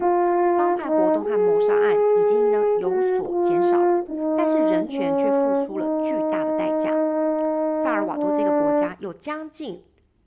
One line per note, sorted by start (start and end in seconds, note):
0.00 0.80 F4
0.81 1.21 D#4
1.21 2.83 G#4
2.83 3.23 F#4
3.24 4.05 F4
4.08 4.86 D#4
4.86 5.67 C#4
5.68 8.11 D#4
8.11 8.92 D4